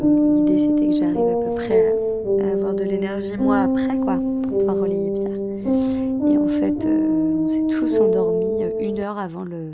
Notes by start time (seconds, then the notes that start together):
0.00 D4
1.14 A#3
1.68 A3
2.24 G3
3.38 C4
4.50 G3
5.64 C4
6.19 D4
6.78 D#4
7.90 A3